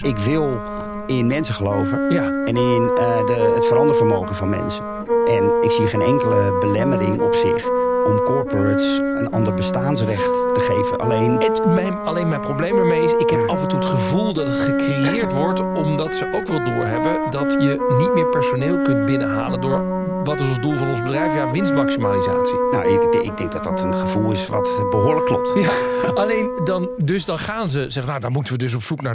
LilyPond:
\new Staff \with { instrumentName = "bassoon" } { \time 4/4 \tempo 4 = 71 gis2 cis'4 b4 | ais4 gis4 ais4 b4 | fis8 ais8 b4 cis'4 fis4 | b4 a4 gis4 ais4 |
fis4 cis'4 fis4 fis'8 f'8 | dis'8 cis'8 b4 cis'4 fis4 | fis'8 f'8 dis'8 cis'8 b4 ais8 gis8 | fis4 b2. | }